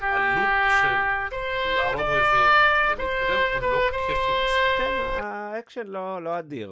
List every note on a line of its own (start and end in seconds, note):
0.00 1.30 G4
1.31 1.96 C5
1.97 2.95 D5
2.98 3.61 C5
3.61 3.92 B4
3.92 5.22 C5